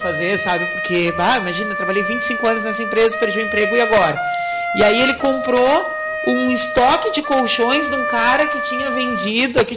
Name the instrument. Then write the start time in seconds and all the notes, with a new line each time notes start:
trumpet
0.00 D#5
1.05 D5
3.10 D#5
4.15 F5
5.19 D#5
7.22 D5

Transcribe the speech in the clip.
fazer, sabe? Porque, bah, imagina, eu trabalhei 25 anos nessa empresa, perdi o emprego e agora? E aí ele comprou um estoque de colchões de um cara que tinha vendido, que